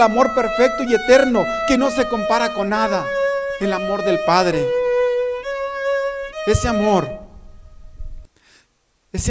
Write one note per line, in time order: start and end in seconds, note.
0.00 0.86 E5
0.86 1.31 F#5
1.34 1.78 E5
1.78 2.69 D#5
2.73 3.61 C#5
3.61 4.52 D#5
4.52 5.43 B4
5.43 6.32 C#5
6.32 7.23 D#5